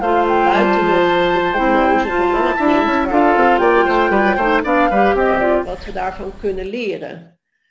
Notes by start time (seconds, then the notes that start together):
0.00 A3 F4 C5 F5
0.28 G5
0.53 G3 A5
0.80 F3
1.53 C4 E4 G5
2.03 F4 A5
2.32 E4
2.56 D4 E4 E5
2.86 C#4
3.09 D4 F4 A4 F5
3.36 C4
3.58 A#3 D5 G5
3.84 A3 C5
4.10 G3 B4
4.36 A3 D#4 C5
4.64 B3 D4 D5 F5
4.90 G3 G4 B4
5.14 C4 G4 D#5
5.38 F4 D5